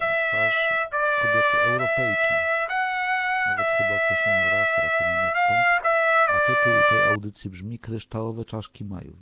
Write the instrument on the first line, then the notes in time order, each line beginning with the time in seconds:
trumpet
0.00 E5
0.92 D5
1.79 E5
2.69 F#5
3.57 E5
5.34 F5
5.83 E5
6.27 D5